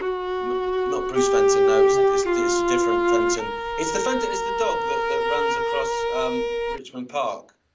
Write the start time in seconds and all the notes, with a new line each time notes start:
0.00 F#4
1.14 G4
2.25 F4
3.38 A#4